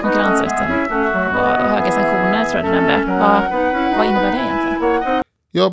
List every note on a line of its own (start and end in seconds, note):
0.00 0.23 B3
0.00 0.23 D#4
0.00 0.45 F#4
0.00 0.43 D#5
0.23 0.44 A3
0.23 0.44 C#4
0.43 0.66 G#3
0.43 0.66 B3
0.43 0.88 G#4
0.43 1.30 E5
0.67 0.89 C#4
0.67 0.87 E4
0.87 1.11 A3
0.87 1.08 C#4
0.87 1.75 F#4
1.12 1.31 F#3
1.12 1.31 A3
1.31 1.53 B3
1.31 2.61 B3
1.31 1.76 D#5
1.56 1.77 B2
1.75 2.61 E3
1.75 2.62 G#4
1.75 3.06 E5
2.61 3.04 A3
2.61 3.48 C#4
2.61 3.06 A4
3.06 3.49 F#3
3.06 3.49 A#4
3.06 4.35 F#5
3.49 3.71 B3
3.49 3.73 D#4
3.49 4.80 B4
3.71 3.90 C#4
3.71 3.94 E4
3.90 4.11 D#4
3.90 4.15 F#4
4.13 4.35 B3
4.13 4.37 D#4
4.35 4.79 E4
4.35 5.04 E4
4.35 4.79 G#5
4.80 5.02 A#3
4.80 5.00 C#5
4.80 5.22 F#5
5.00 5.22 C4
5.00 5.22 D#4
5.00 5.22 D#5